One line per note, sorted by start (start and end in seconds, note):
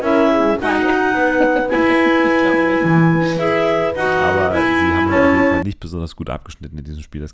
0.00 0.56 C#4
0.00 0.57 E4
0.00 0.30 A#4
0.00 0.59 E5
0.31 0.59 G#4
0.58 1.70 D#4
0.58 1.14 D#4
0.58 1.16 F#4
0.58 1.68 F#5
1.14 1.70 B3
1.14 5.09 B4
1.68 3.37 E4
1.68 2.83 E4
1.68 3.37 G#5
2.84 3.38 E3
3.37 3.94 E4
3.37 3.93 G#4
3.37 3.94 E5
3.94 4.50 D#4
3.94 4.51 F#4
3.94 4.51 F#5
4.51 5.62 E4
4.51 5.07 E4
4.51 5.09 G#5
5.09 5.62 C#4
5.09 5.62 C#5
5.09 5.62 A5